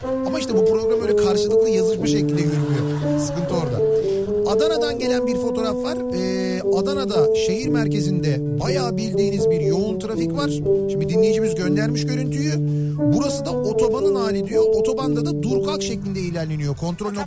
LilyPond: \new Staff \with { instrumentName = "tuba" } { \time 4/4 \tempo 4 = 120 c'4 a4 gis4 a4 | d2 d'8 cis'8 b8 a8 | g8 gis8 a8 ais8 b2~ | b4~ b16 g4 a4 d8.~ |
d4~ d16 fis4 g8 a8 g8 fis16~ | fis16 e8 d8 g4 a4 d8.~ | d2 d'8 cis'8 b8 a8 | g4 a4 d4 g4 | }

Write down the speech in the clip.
Ama işte bu program öyle karşılıklı yazışma şeklinde yürümüyor. Sıkıntı orada. Adana'dan gelen bir fotoğraf var. Ee, Adana'da şehir merkezinde bayağı bildiğiniz bir yoğun trafik var. Şimdi dinleyicimiz göndermiş görüntüyü. Burası da otobanın hali diyor. Otobanda da dur kalk şeklinde ilerleniyor. Kontrol Otobanda.